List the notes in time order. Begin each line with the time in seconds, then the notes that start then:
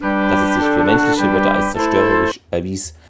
0.00 G3 D4 G4 B4
0.59 D3 A4
0.86 F#4
1.15 G3 G4 B4
1.73 A3 E4 A4 C5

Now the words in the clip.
dass es sich für menschliche Wörter als zerstörerisch erwies.